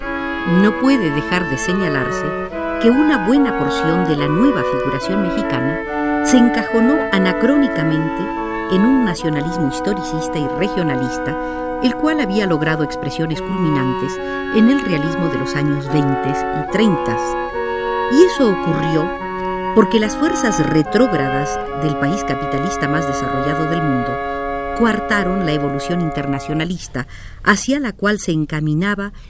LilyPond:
<<
  \new Staff \with { instrumentName = "flute" } { \time 4/4 \tempo 4 = 72 cis''2 dis''4 e''8 gis''8 | fis''4 d''4 e''4 fis''4 | e''4. a''4. fis''4~ | fis''1 |
ais''4 gis''2 fis''4 | gis''4 ais''4 gis''4 ais''4 | gis''4 fis''4 f''2~ | f''1 | }
  \new Staff \with { instrumentName = "oboe" } { \time 4/4 gis'4 a'2 b'4 | cis''4 b'4. a'4.~ | a'2 cis''4 b'4~ | b'1 |
cis''2. a'4 | cis''1 | dis''4 c''4 cis''2~ | cis''1 | }
  \new Staff \with { instrumentName = "clarinet" } { \time 4/4 e'2 fis'4 e'8 dis'8 | cis'4 fis'4 e'4 d'4 | cis'8 d'8 e'2 dis'4~ | dis'1 |
fis'2 f'4 fis'4 | f'4 fis'4 f'4 fis'4 | dis'4 gis'2.~ | gis'1 | }
  \new Staff \with { instrumentName = "bassoon" } { \time 4/4 cis'8 b8 a4 gis8 fis8 gis4 | ais4 b4 cis'4 d'4 | a8 b8 cis'4 a4 b4~ | b1 |
fis4 cis'2. | b4 ais4 cis'4 fis4 | c'4 gis4 cis'2~ | cis'1 | }
>>